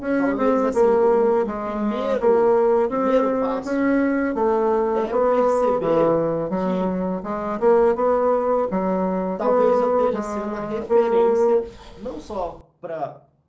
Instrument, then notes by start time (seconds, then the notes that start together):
bassoon
0.00 C#4
0.36 C4
0.73 A#3
1.46 G#3
2.19 A#3
2.88 C4
3.64 C#4
4.34 A3
5.11 B3
5.80 E3
6.49 F#3
7.23 G#3
7.59 A#3
7.95 B3
8.70 F#3
9.40 B3
10.12 G#3
10.89 A#3